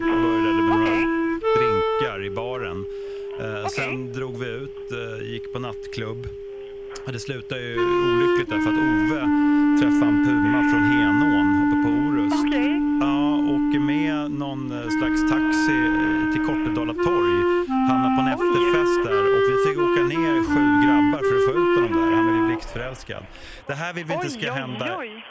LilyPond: \new Staff \with { instrumentName = "clarinet" } { \time 4/4 \tempo 4 = 85 e'2 a'4 g'4~ | g'1~ | g'2. f'4 | dis'4 d'2.~ |
d'1~ | d'4 dis'2. | f'4 c'4 f'4 g'4 | f'8 e'8 d'4 g'8 f'8 e'4 | }